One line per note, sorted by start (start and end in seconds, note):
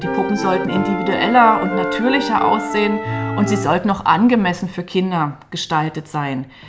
0.00 0.68 C4
0.00 0.33 G4
0.00 0.34 A#4
0.00 0.67 G5
0.33 0.50 E4
0.33 0.51 A4
0.51 0.67 G4
0.51 0.67 A#4
0.67 1.02 D4
0.67 1.01 F4
0.67 1.35 A4
0.67 2.01 F5
1.02 1.35 C4
1.02 1.36 E4
1.35 1.69 A#3
1.35 3.04 D4
1.35 1.67 D5
1.67 2.03 A3
1.67 2.01 C5
2.01 2.37 G3
2.01 2.35 A#4
2.01 2.35 G5
2.37 3.04 A3
2.37 3.40 A4
2.37 2.69 F5
2.69 3.70 E5
3.04 3.71 A2
3.04 3.71 C#4
3.41 3.74 G4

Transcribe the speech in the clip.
Die Puppen sollten individueller und natürlicher aussehen und sie sollten auch angemessen für Kinder gestaltet sein.